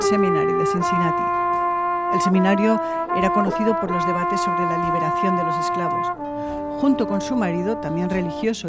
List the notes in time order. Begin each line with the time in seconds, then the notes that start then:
0.00 G4
0.80 F4
2.33 E4
3.08 F4
3.48 E4
3.88 F4
6.16 D4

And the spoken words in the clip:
Seminary de Cincinnati, el seminario era conocido por los debates sobre la liberación de los esclavos. Junto con su marido, también religioso